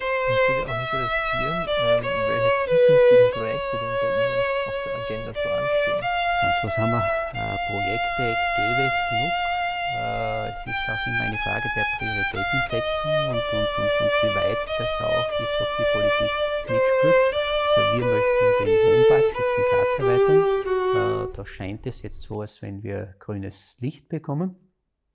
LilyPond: \new Staff \with { instrumentName = "violin" } { \time 4/4 \tempo 4 = 90 c''4 e''4. d''8 cis''4 | b'4 cis''2. | d''4 f''4 e''4 f''4~ | f''1 |
g''4 gis''4 g''8 f''8 dis''4 | d''2 dis''4 d''4~ | d''4 c''4 d''4 b'4 | a'4 b'4 g'4 fis'4 | }